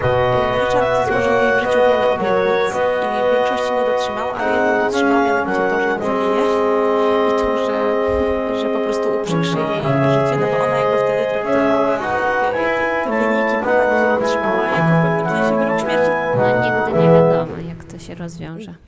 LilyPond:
<<
  \new Staff \with { instrumentName = "clarinet" } { \time 4/4 \tempo 4 = 110 dis''4. e''8 fis''4 dis''4 | cis''4 dis''2. | fis''4 f''4 fis''4 dis''4~ | dis''1~ |
dis''4 cis''8 dis''8 e''4 dis''4~ | dis''4 e''4 fis''4 gis''4 | a''4 fis''4 gis''2 | fis''8 gis''16 a''16 gis''4 fis''4 e''4 | }
  \new Staff \with { instrumentName = "horn" } { \time 4/4 b'2 cis''4 b'4 | ais'4 b'2. | gis'2 ais'4 gis'4~ | gis'1~ |
gis'2 cis''4 c''4~ | c''4 cis''4 b'2 | cis''4 b'4. a'8 b'8 gis'8 | cis''4 b'4. a'8 gis'4 | }
  \new Staff \with { instrumentName = "trombone" } { \time 4/4 fis'1~ | fis'1 | dis'4 cis'2 c'4~ | c'1~ |
c'4 cis'4 gis'2~ | gis'2 fis'4 e'4~ | e'4 dis'4 e'2~ | e'2 dis'4 b4 | }
  \new Staff \with { instrumentName = "double bass" } { \time 4/4 b,4 b4 ais4 b4 | fis4 b2. | c'4 cis'4 fis4 gis4~ | gis1~ |
gis4 e8 dis8 cis4 gis4~ | gis4 cis'4 dis'4 e'4 | a4 b8 a8 gis8 fis8 e4 | a4 b4 b,4 e4 | }
>>